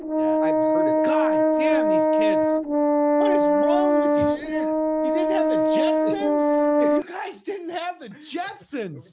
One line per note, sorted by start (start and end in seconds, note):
0.00 2.63 D#4
2.63 4.39 D4
4.42 6.18 D#4
6.18 7.02 D4